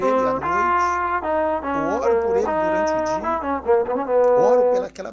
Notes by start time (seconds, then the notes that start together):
0.01 C4
0.42 F4
1.23 D#4
1.62 C#4
2.02 A#3
2.46 D#4
3.22 E4
3.41 C#4
3.65 A#3
3.86 B3
3.95 C#4
4.05 B3